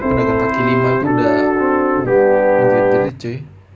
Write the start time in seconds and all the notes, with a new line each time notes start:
0.00 C4 E4 A4 C5
0.53 G4
1.01 D4 F#4 A4
1.58 C4
2.04 G3 B3 D4 G4